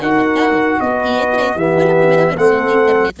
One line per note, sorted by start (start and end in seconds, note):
0.00 0.79 D#4
0.00 1.57 F#4
0.00 0.78 A#4
0.00 0.80 F#5
0.80 1.55 B3
0.80 1.55 B4
0.80 1.58 D#5
1.55 2.33 E3
1.55 2.35 B3
1.55 2.33 G4
1.55 2.36 E5
2.34 3.10 A3
2.34 3.10 C4
2.34 3.10 A4
2.34 3.10 F#5